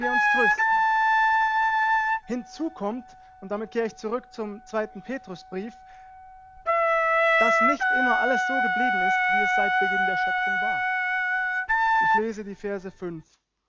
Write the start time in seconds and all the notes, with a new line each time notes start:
0.00 G#5
0.57 A5
2.21 F#5
6.65 E5
7.79 F#5
11.68 A5